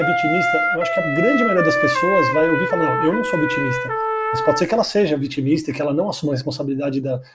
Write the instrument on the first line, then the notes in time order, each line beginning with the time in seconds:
trumpet
0.00 F5
0.80 E5
1.57 D5
1.94 C5
2.33 B4
2.69 A4
3.12 B4
3.88 A4